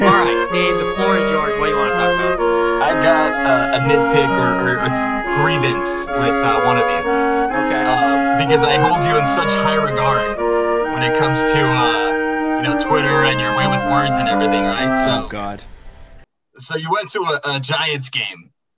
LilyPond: <<
  \new Staff \with { instrumentName = "flute" } { \time 4/4 \tempo 4 = 126 cis''2 dis''2 | f''8 dis''8 cis''4 dis''4 f''4~ | f''4 dis''2 cis''4~ | cis''8. f''2 fis''4 gis''16~ |
gis''16 fis''8 f''4 fis''4 f''4 dis''16~ | dis''4.~ dis''16 d''4 g''4~ g''16~ | g''1 | gis''8 g''8 f''2 e''4 | }
  \new Staff \with { instrumentName = "oboe" } { \time 4/4 ais'8 c''8 cis''2~ cis''8 c''8~ | c''4 ais'4 gis'2 | ais'2 gis'2~ | gis'8. cis''2. gis'16~ |
gis'4.~ gis'16 ais'8 c''8 cis''4~ cis''16~ | cis''8. c''4 ais'2~ ais'16~ | ais'2. c''4~ | c''2 b'4 g'4 | }
  \new Staff \with { instrumentName = "clarinet" } { \time 4/4 f'4 gis'4 ais'4 gis'4~ | gis'8 fis'8 f'4 dis'4 cis'4~ | cis'2 c'4 f'4~ | f'8. gis'2 cis'4 dis'16~ |
dis'8. cis'4. dis'8 f'8 cis'8 ais'16~ | ais'8. gis'4 f'4 dis'4~ dis'16~ | dis'1~ | dis'4 d'8 c'8 d'4 c'4 | }
  \new Staff \with { instrumentName = "bassoon" } { \time 4/4 ais4 f4 g4 gis4 | f4 ais4 c'4 cis'4 | ais4 fis4 gis4 cis4~ | cis8. cis'4 b4 ais4 c'16~ |
c'8. cis'4 ais4 gis4 g16~ | g8. gis4 ais4 dis4~ dis16~ | dis2 dis'8 d'8 c'8 ais8 | gis8 g8 gis4 g4 c4 | }
>>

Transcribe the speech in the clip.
All right, Dave, the floor is yours. What do you want to talk about? I got uh, a nitpick or, or a grievance with uh, one of you Okay. um, because I hold you in such high regard when it comes to uh, you know Twitter and your way with words and everything, right? So, oh God. so you went to a, a Giants game.